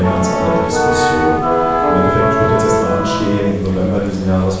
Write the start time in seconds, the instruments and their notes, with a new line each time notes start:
0.00 bassoon F#3, clarinet A3, oboe C#4, flute A4
0.39 bassoon E3
0.68 bassoon D#3, clarinet B3, oboe F#4
1.40 bassoon E3, oboe E4
1.47 flute G#4
1.80 bassoon D3
2.14 bassoon C#3, clarinet A3, flute A4
2.53 bassoon A2
2.85 bassoon E3, clarinet G#3, flute B4